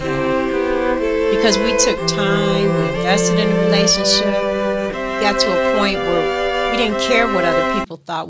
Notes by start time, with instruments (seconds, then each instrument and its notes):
0.00 cello C4, viola E4, violin G4 C5
0.52 cello B3
0.98 cello A3, violin A4
1.48 violin B4
1.95 cello E3, viola G4, violin C5
2.93 cello F3, viola A4, violin D5
3.92 cello G3, viola G4, violin B4
4.92 cello C4, violin C5 E5
5.87 cello B3, violin D5 F5
6.88 cello C4, violin C5 E5